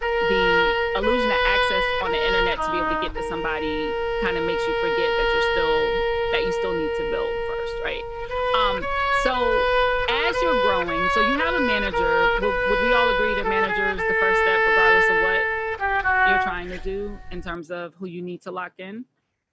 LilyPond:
\new Staff \with { instrumentName = "oboe" } { \time 4/4 \tempo 4 = 116 ais'2 b'2 | ais'4 dis'4 ais'2~ | ais'1~ | ais'1 |
b'4 cis''4 b'4. ais'8 | b'4 cis''4 b'4 ais'4 | b'2 a'8 gis'8 a'4~ | a'2~ a'8 g'8 fis'4 | }